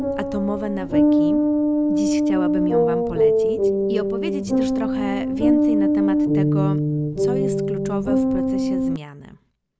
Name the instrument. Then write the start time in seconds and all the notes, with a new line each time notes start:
tuba
0.00 C#4
0.92 D4
2.69 A#3
3.14 A3
3.57 G3
4.49 C4
5.40 D4
6.26 D3
7.15 G3
8.05 C4